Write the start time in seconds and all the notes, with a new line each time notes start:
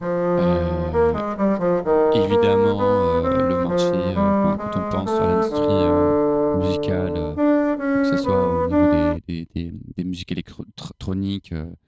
0.00 F3
0.92 A#3
1.12 G#3
1.37 G3
1.58 F3
1.84 D#3
2.28 A#3
2.77 B3
3.22 C4
3.67 F3
4.14 G3
4.57 G#3
5.04 A3
5.49 D3
7.36 D4
7.77 C#4
8.23 B3
8.69 D4